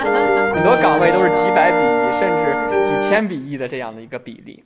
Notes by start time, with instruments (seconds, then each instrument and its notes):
0.00 tuba G#3, trombone D4, horn A#4, trumpet F5
0.25 tuba G3
0.53 tuba F3, trombone D#4, trumpet G5
0.74 tuba D#3
0.99 tuba A#3, trombone D4, trumpet F5
2.70 tuba G3, trumpet G5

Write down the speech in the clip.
很多岗位都是几百比一，甚至几千比一的这样的一个比例。